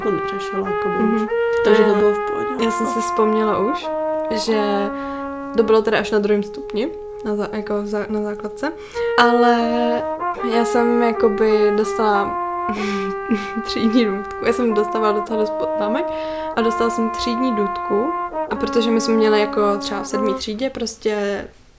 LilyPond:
\new Staff \with { instrumentName = "trombone" } { \time 4/4 \tempo 4 = 94 g'4 gis'4 ais'4 gis'4 | f'2 dis'4 cis'4~ | cis'4 gis'2.~ | gis'2 ais'4 dis'4 |
f'16 g'16 gis'4 g'8 gis'8 g'8 f'4 | g'2. f'4 | dis'2 f'2~ | f'8. dis'16 cis'2~ cis'8 c'8 | }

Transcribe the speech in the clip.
to neřešilo, jako by mm-hmm. už. Mhm. Takže to bylo v pohodě. Já jsem si vzpomněla už, že to bylo teda až na druhém stupni, na, zá, jako za, na základce, ale já jsem jakoby dostala třídní důdku. Já jsem dostávala docela dost poznámek a dostala jsem třídní důdku, protože my jsme měli jako třeba v sedmý třídě prostě